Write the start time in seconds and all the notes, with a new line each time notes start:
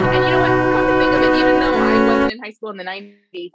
0.00 B2 D#4 F#4 B4
1.18 B3
1.73 A3 C#4